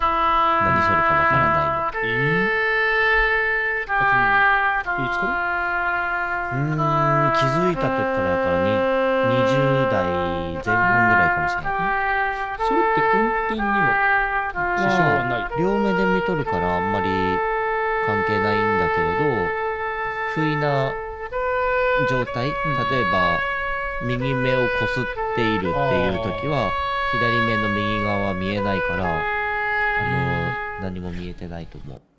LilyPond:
\new Staff \with { instrumentName = "oboe" } { \time 4/4 \tempo 4 = 62 e'2 a'2 | g'4 f'2 e'4 | c'2. f'4 | g'4 a'4 g'4 f'4 |
ais'4 a'2.~ | a'2 b'4 cis''4~ | cis''4 b'4 a'8 b'8 cis''4~ | cis''4. b'8 gis'2 | }